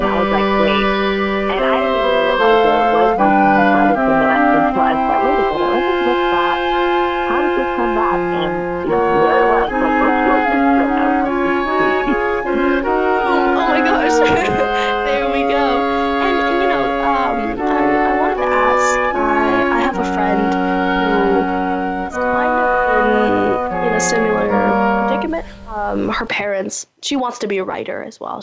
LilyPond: <<
  \new Staff \with { instrumentName = "flute" } { \time 4/4 \tempo 4 = 76 d''2 e''4 f''4 | g''8 f''8 e''8 f''8 g''4 gis''4~ | gis''2.~ gis''16 fis''8.~ | fis''16 gis''8 fis''8 f''8 fis''8 gis''4.~ gis''16~ |
gis''16 fis''2. f''8.~ | f''2~ f''16 fis''4 gis''8.~ | gis''4~ gis''16 fis''2~ fis''8. | dis''2 cis''2 | }
  \new Staff \with { instrumentName = "oboe" } { \time 4/4 b'2 c''2 | b'4 g'4 c''2~ | c''2.~ c''16 cis''8.~ | cis''16 gis'2 cis''4. c''16~ |
c''16 ais'4 gis'8 ais'8 c''4 cis''8.~ | cis''2~ cis''16 a'4 d''8.~ | d''16 cis''4 ais'2~ ais'8. | fis'2 gis'4 ais'4 | }
  \new Staff \with { instrumentName = "clarinet" } { \time 4/4 g'2. a'4 | d'4 c'4. g'8 f'4~ | f'1~ | f'16 dis'4 cis'8 dis'8 f'8 fis'8 gis'8 f'16~ |
f'16 fis'8 f'8 dis'4 gis'4.~ gis'16~ | gis'2~ gis'16 fis'4.~ fis'16~ | fis'16 f'4 cis'2~ cis'8. | b2. ais4 | }
  \new Staff \with { instrumentName = "bassoon" } { \time 4/4 g2 c'8 b8 a4 | g4 c'8 d'8 e'4 f'4~ | f'2~ f'16 f4 ais8.~ | ais16 c'4 cis'4. dis'8 f'8 cis'16~ |
cis'16 dis'8 cis'8 c'8 ais8 gis4 cis'8.~ | cis'2~ cis'16 d'4 b8.~ | b16 cis'4 fis2~ fis8. | b2 f4 g4 | }
>>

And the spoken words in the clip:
I was like, wait. And I didn't even realize that it was my senior project and then I, until I said, wait a minute, let me look back. How did this come back? And there it was, like my children's book. I was like, this is crazy. Boom! Oh my gosh, there we go. And, and you know, um, I I wanted to ask. I I have a friend who is kind of in in a similar predicament. Um, her parents, she wants to be a writer as well.